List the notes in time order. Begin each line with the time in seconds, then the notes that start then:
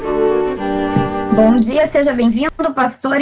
0.00 D3 A3 F#4 A4
0.29 A#3
0.46 C4
0.55 G2 A#3 D4 G4